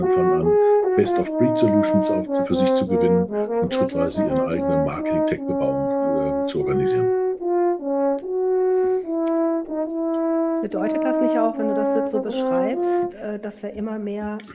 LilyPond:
\new Staff \with { instrumentName = "horn" } { \time 4/4 \tempo 4 = 146 fis'4 gis'4 fis'8 f'8 dis'4~ | dis'4. cis'8 c'4 ais4 | gis8 ais8 c'8 cis'8 dis'8 c'8 cis'4 | dis'4 cis'2. |
fis'2 f'4 cis'4 | fis'2 e'4. dis'8 | e'2 dis'2 | cis'4. c'16 ais16 c'4 f'4 | }